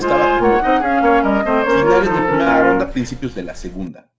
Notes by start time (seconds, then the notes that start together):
0.00 G#3 F4 C5 G#5
0.39 A#3 C#5 F#5
0.60 C4 D#4 D#5
0.80 C#4 G#4 F5
1.01 A#3 C#5
1.22 G3 A#4 D#5
1.43 A3 C4 C5
1.63 A#3 C#4 C#5
1.82 F4 A#4
2.01 F3 D#4 A4 C5
2.26 C#4 A#4
2.44 A#2 F4